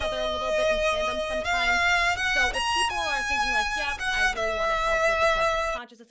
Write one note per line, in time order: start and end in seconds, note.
0.00 1.44 D#5
1.44 2.16 F5
2.16 2.52 F#5
2.53 2.89 A#5
2.89 3.98 G#5
3.99 4.35 F#5
4.35 5.78 E5